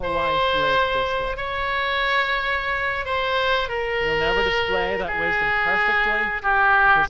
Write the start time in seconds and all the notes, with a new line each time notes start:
0.02 C5
1.37 C#5
3.05 C5
3.68 A#4
5.07 G#4
6.42 G4